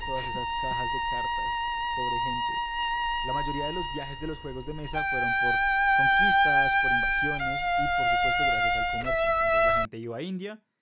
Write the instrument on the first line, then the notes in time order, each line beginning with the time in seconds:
violin
0.00 A#5
4.94 G5
7.39 F5
9.05 E5